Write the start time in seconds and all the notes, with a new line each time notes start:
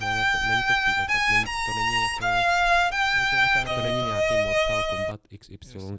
0.00 G5
1.08 G#5
1.46 A#5
2.21 F5
2.91 G5
3.66 D#5